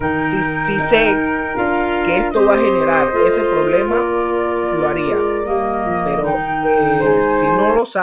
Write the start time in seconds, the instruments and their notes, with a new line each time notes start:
0.00 tuba D#3, clarinet D#4, flute A#4 G5
0.79 tuba D#4
1.56 tuba D4, clarinet F4, flute F5
2.30 tuba C4, clarinet G4, flute C5 D#5
3.12 tuba A3, clarinet F4
3.87 tuba A#3, flute A#4 D5
5.07 tuba G#3
5.45 tuba G3, clarinet A#3, flute D#5
5.85 tuba F3
6.22 tuba D#3, clarinet D#4, flute G5
6.99 tuba G#3, flute C5 G#5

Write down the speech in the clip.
si, si sé que esto va a generar ese problema, lo haría. Pero eh, si, no lo